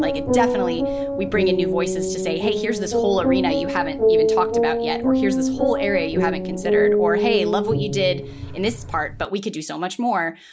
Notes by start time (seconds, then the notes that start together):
0.00 C#4
0.27 B3
0.78 C#4
1.34 F#3
2.41 G#3
2.91 A#3
3.23 C4
3.46 C#4
3.99 A3
4.52 A#3
5.03 C4
5.58 C#4
6.15 F#3
6.63 G#3
7.70 C#3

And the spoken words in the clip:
Like it definitely, we bring in new voices to say, hey, here's this whole arena you haven't even talked about yet, or here's this whole area you haven't considered, or hey, love what you did in this part, but we could do so much more.